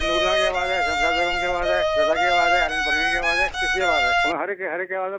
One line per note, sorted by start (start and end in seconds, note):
0.00 0.52 D#5
0.53 1.61 F5
1.62 2.15 D#5
2.15 2.68 F5
2.68 3.22 F#5
3.22 3.49 G#5
3.53 3.80 F#5
3.80 4.32 F5